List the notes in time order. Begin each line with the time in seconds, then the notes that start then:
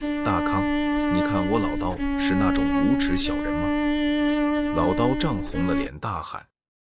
0.01 D4
1.97 C#4
3.23 D4
5.53 C#4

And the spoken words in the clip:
大康，你看我老刀是那种无耻小人吗？老刀涨红了脸，大喊